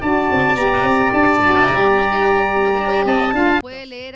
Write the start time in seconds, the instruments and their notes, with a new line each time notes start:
0.00 tuba D4, saxophone F#4, oboe D5, trumpet A5
0.30 tuba C4
0.55 tuba B3, saxophone G4, trumpet A#5
0.83 tuba C4
1.13 tuba D4, trumpet A5
1.42 saxophone F#4
1.67 tuba G3, saxophone G4, trumpet A#5
3.04 tuba C4, oboe D#5, trumpet A5
3.32 tuba D4, saxophone F4, oboe F5